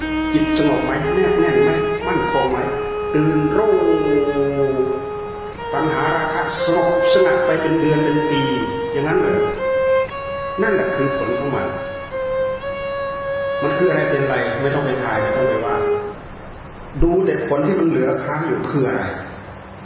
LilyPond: \new Staff \with { instrumentName = "violin" } { \time 4/4 \tempo 4 = 119 dis'2 gis'2 | ais'4 gis'2.~ | gis'2. ais'4~ | ais'4 c''2 ais'4~ |
ais'2 gis'4 c''4 | cis''1 | c''4 cis''2.~ | cis''2 c''4 gis'4 | }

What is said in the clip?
จิตสงบไหมแนบแน่นไหมมั่นคงไหมตื่นรู้ตัณหาราคะสงบสงัดไปเป็นเดือนเป็นปีอย่างนั้นเลยนั่นแหละคือผลของมันมันคืออะไรเป็นไร ไม่ต้องไปทายไม่ต้องไปว่าดูแต่ผลที่มันเหลือค้างอยู่คืออะไร